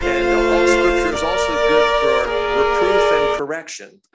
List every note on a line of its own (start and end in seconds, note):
0.00 1.14 A3
0.00 1.14 F4
0.00 1.11 C5
0.00 1.12 F5
1.11 3.39 A#3
1.11 2.25 A#4
1.11 2.24 A#4
1.11 2.24 D5
2.24 3.37 G#4
2.24 3.37 A#4
2.24 3.39 D5